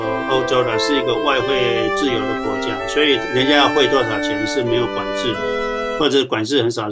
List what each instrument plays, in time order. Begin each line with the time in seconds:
0.00 tuba C4, horn E4, oboe G4, violin C5
0.37 tuba B3
0.69 tuba A3, oboe A4
1.03 oboe C5
1.36 tuba G3, horn G4, violin D5
1.75 oboe D5
2.05 tuba C4, oboe C5, violin E5
2.42 oboe A#4
2.75 tuba C#4, oboe A4
3.08 horn E4, violin G5
3.29 horn D4
3.45 tuba D4
3.95 violin F#5
4.65 tuba G3, oboe B4, violin D5
5.33 tuba G#3, horn B3, violin E5